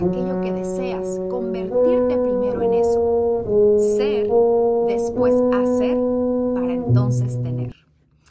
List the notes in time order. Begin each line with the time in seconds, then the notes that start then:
0.00 F#3
1.70 B3
2.59 A#3
3.45 G#3
4.28 A#3
5.15 B3
6.88 B2